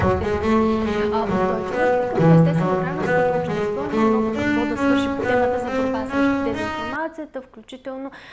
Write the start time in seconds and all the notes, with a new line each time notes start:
0.00 F#3
0.22 G#3
0.42 A3
0.85 G#3
1.29 F#3
1.73 B3
2.18 E3
2.58 F#3
3.06 B3
3.47 G#3
3.91 A3
4.35 D4
4.76 C#4
5.23 B3
5.66 C4
6.09 C#4
6.54 D#4